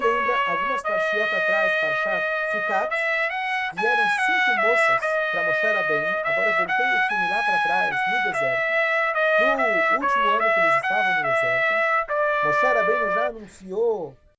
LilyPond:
\new Staff \with { instrumentName = "trumpet" } { \time 4/4 \tempo 4 = 144 cis''2 dis''2~ | dis''2. e''4 | fis''4 gis''4 fis''4 e''4 | dis''2. e''4 |
fis''4 gis''2 fis''4 | e''2 dis''4 e''4 | cis''4 e''4 fis''4 e''4~ | e''4 d''2. | }